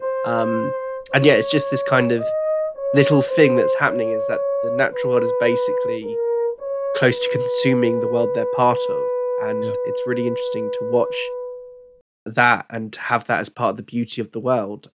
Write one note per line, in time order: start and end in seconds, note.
0.00 1.07 C5
1.09 2.17 C#5
2.17 2.71 D#5
2.74 3.27 C#5
3.27 3.81 C5
3.84 4.91 C#5
4.91 6.00 B4
6.02 6.56 A#4
6.58 7.08 C#5
7.08 11.99 B4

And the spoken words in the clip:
um and yeah it's just this kind of little thing that's happening is that the natural world is basically close to consuming the world they're part of and Yeah. it's really interesting to watch that and have that as part of the beauty of the world.